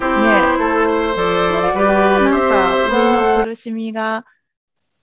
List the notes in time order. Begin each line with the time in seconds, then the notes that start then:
0.00 C4 E4 G4 C5
0.29 B3
0.58 A3 A4
0.87 C5
1.14 F3 A4 D5
1.73 G3 G4 B4
2.30 C4 C5 E5
2.88 B3 A4 F#5
3.18 A3